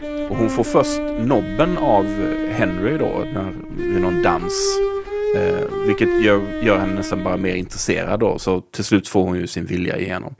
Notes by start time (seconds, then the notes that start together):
0.00 D4
0.31 C4
0.64 D4
1.27 D#4
3.77 F4
4.40 G4
5.05 G#4
5.70 G4
5.99 F4
6.30 D#4